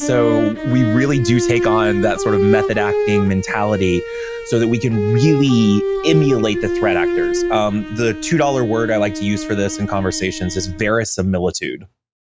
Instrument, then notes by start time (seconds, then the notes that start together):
viola
0.00 D4
0.56 D#4
1.11 F4
2.15 G4
2.74 G#4
3.27 A#4
4.91 G#4
5.48 G4
6.52 F4
7.67 D#4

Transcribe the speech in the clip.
so we really do take on that sort of method acting mentality so that we can really emulate the threat actors. Um, the $2 word I like to use for this in conversations is verisimilitude.